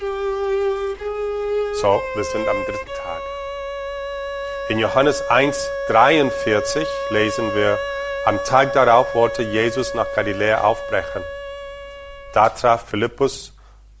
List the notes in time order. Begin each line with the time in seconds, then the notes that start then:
0.00 G4
0.99 G#4
1.90 C5
2.87 C#5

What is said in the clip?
So, wir sind am dritten Tag. In Johannes 1, 43 lesen wir, am Tag darauf wollte Jesus nach Galiläa aufbrechen. Da traf Philippus